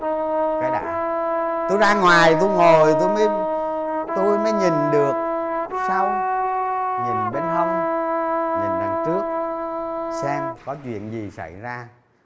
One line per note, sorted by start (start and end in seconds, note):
0.00 0.81 D#4
0.83 2.04 E4
2.05 4.07 D#4
4.07 5.69 E4
5.70 7.32 F#4
7.32 10.56 E4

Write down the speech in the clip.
cái đã. Tôi ra ngoài, tôi ngồi, tôi mới tôi mới nhìn được sau, nhìn bên hông, nhìn đằng trước, xem có chuyện gì xảy ra.